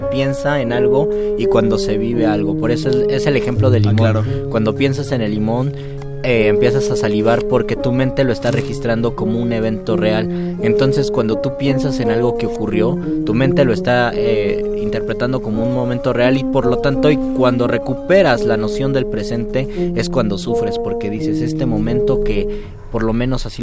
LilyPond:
\new Staff \with { instrumentName = "tuba" } { \time 4/4 \tempo 4 = 85 cis'4 gis4 g4 dis4 | gis4 gis,4 cis2~ | cis4 gis2 cis'4 | cis4 fis4 f4 gis4 |
cis'8 c'8 ais4 f8 dis8 f8 fis8 | gis2 cis'4 c'8 ais8 | c'4 cis'4 gis2 | f4 ais4 dis4 gis4 | }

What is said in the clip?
piensa en algo y cuando se vive algo. Por eso es, es el ejemplo del Ah, limón. claro. Cuando piensas en el limón, eh, empiezas a salivar porque tu mente lo está registrando como un evento real. Entonces, cuando tú piensas en algo que ocurrió, tu mente lo está eh, interpretando como un momento real y por lo tanto, y cuando recuperas la noción del presente, es cuando sufres porque dices, este momento que por lo menos así